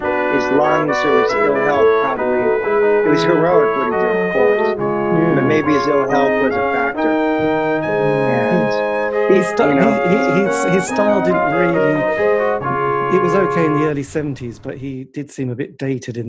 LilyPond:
<<
  \new Staff \with { instrumentName = "trumpet" } { \time 4/4 \tempo 4 = 138 b'4. cis''8 d''4 e''8 d''8 | cis''4 b'2. | cis''4 dis''2 cis''4~ | cis''2 dis''4 f''4 |
g''2 gis''2~ | gis''4 dis''4 f''2 | fis''4 gis''8 fis''8 f''4 dis''4~ | dis''4 cis''2. | }
  \new Staff \with { instrumentName = "horn" } { \time 4/4 fis'2 b'2 | a'4 fis'4 gis'2 | a'2 gis'8 fis'8 f'4~ | f'4 gis'2. |
ais'2 c''2~ | c''2 cis''2~ | cis''4 dis''4. cis''4 c''16 ais'16 | c''4 gis'2. | }
  \new Staff \with { instrumentName = "trombone" } { \time 4/4 d'4. e'8 fis'4 e'4~ | e'4 dis'4 e'8 dis'8 e'4~ | e'4 fis'8 fis8 b8 a8 gis4~ | gis4 f'4 dis'4 cis'4 |
dis'1~ | dis'4 gis'2. | cis'4 dis'4 f'8 gis'8 ais'8 dis'8 | gis'8 fis'8 f'2. | }
  \new Staff \with { instrumentName = "tuba" } { \time 4/4 b2~ b8 a8 gis4 | a4 b8 a8 gis4 e4 | a4 fis4 gis4 cis4~ | cis4 cis'4 c'4 cis'4 |
dis'4 dis4 gis2~ | gis2 cis'4~ cis'16 c'8. | ais4 c'4 cis'4 fis4 | gis4 cis2. | }
>>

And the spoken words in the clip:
his lungs or his ill health probably. It was heroic what he did, of course. Yeah. But maybe his ill health was a factor. And he, his, you know, he, his his style didn't really it was okay in the early 70s but he did seem a bit dated in